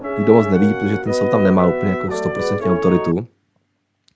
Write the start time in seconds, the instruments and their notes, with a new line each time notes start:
0.00 trombone C#4, tuba C#4, horn G#4, trumpet E5
0.53 tuba A#3, horn F#4, trumpet F#5
1.03 trombone B3, tuba B3, trumpet D#5
1.58 trumpet E5
2.07 tuba F#3, trombone A3, trumpet D5
2.35 tuba G#3, trombone B3
2.59 tuba A3, trombone C#4, horn E4, trumpet C#5
2.86 trombone D#4, horn F#4